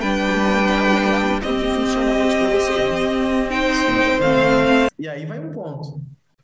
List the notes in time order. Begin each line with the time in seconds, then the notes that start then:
0.00 G3 D4 B4 G5
1.41 C4 G4 D#5
3.50 D#4 C5 G5
4.21 A3 C4 F5